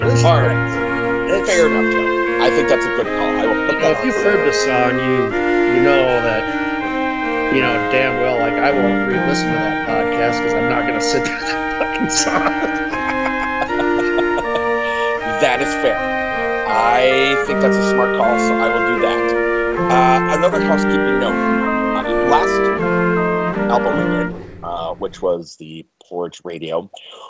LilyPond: <<
  \new Staff \with { instrumentName = "trumpet" } { \time 4/4 \tempo 4 = 79 ais'2 c''4 cis''4 | dis''2. f''4 | g''2 f''2 | g''4 f''2 g''4~ |
g''4 gis''4 ais''2 | g''2 f''4 dis''4 | f''4 d''4 c''4 ais'4 | c''4 d''4 c''4 ais'4 | }
  \new Staff \with { instrumentName = "trumpet" } { \time 4/4 f'2 c''4. ais'8 | gis'8 ais'8 c''2 ais'4~ | ais'4 c''2 ais'4~ | ais'1~ |
ais'4 c''4 ais'4 d''4 | dis''2~ dis''8 d''8 ais'4 | c''4. ais'8 a'4 g'4 | f'8 dis'8 d'8 e'8 f'8 dis'8 d'4 | }
  \new Staff \with { instrumentName = "viola" } { \time 4/4 cis'2 f'2 | dis'4 gis'4. g'8 f'4 | dis'2. d'4 | dis'4 d'2 dis'4~ |
dis'2 f'4 ais'4~ | ais'4 c''4. ais'16 gis'16 g'4 | f'2. d'4 | c'4 f8 g8 a4 ais8 d'8 | }
  \new Staff \with { instrumentName = "double bass" } { \time 4/4 ais,4 ais4 a4 ais4 | c'4 gis8 ais8 c'4 d'4 | dis'8 d'8 c'8 ais8 gis4. g8 | f8 dis8 ais2 dis'4 |
d'4 c'4 d'4 ais4 | dis'8 d'8 c'8 ais8 gis4 g4 | a4 ais4 f4 g4 | a4 ais4 f4 g8 f8 | }
>>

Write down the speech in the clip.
Let's just All right. it fair enough, Joe. I think that's a good call. I will You put know, that if on you've heard the song, you you know that you know damn well like I won't re-listen to that podcast because I'm not going to sit through that fucking song. That is fair. I think that's a smart call, so I will do that. Uh, another housekeeping note: uh, last album we did, uh, which was the Porridge Radio,